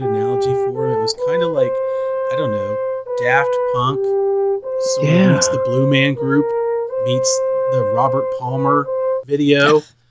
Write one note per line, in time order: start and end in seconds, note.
0.00 0.74 G4
0.74 1.13 A4
1.17 1.54 B4
1.54 3.06 C5
3.06 3.83 B4
3.84 4.61 G4
4.63 6.15 C5
6.15 6.89 A#4
6.89 8.43 C5
8.44 8.83 B4
8.84 9.23 C5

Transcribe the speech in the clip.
analogy for it. It was kind of like, I don't know, Daft Punk sort Yeah. of meets the Blue Man Group meets the Robert Palmer video,